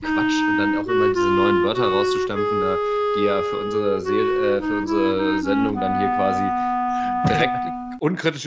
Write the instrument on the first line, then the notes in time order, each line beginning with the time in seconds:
clarinet
0.02 D#4
0.85 F#4
1.14 F4
1.71 F#4
2.32 G#4
4.02 F#4
4.57 D#4
4.85 E4
5.15 D#4
5.42 C#4
5.72 B3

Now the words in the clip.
Quatsch und dann auch immer diese neuen Wörter rauszustampfen, da, die ja für unsere, Serie, äh, für unsere Sendung dann hier quasi direkt unkritisch